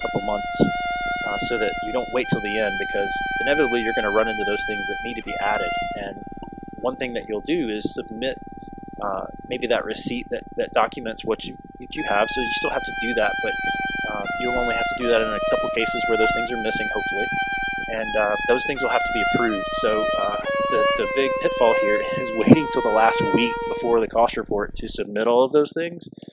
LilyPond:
\new Staff \with { instrumentName = "violin" } { \time 4/4 \tempo 4 = 80 f''2. g''4~ | g''2. f''4 | g''1~ | g''1 |
gis''4 g''2 f''4 | dis''4 f''4 g''2 | gis''4 f''4 dis''4~ dis''16 cis''8. | c''2 ais'2 | }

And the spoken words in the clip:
couple months. Uh, so that you don't wait till the end, because inevitably you're going to run into those things that need to be added. And one thing that you'll do is submit maybe that receipt that, that documents what you what you have. So you still have to do that, but uh, you'll only have to do that in a couple cases where those things are missing, hopefully, and uh, those things will have to be approved. So uh, the the big pitfall here is waiting till the last week before the cost report to submit all of those things,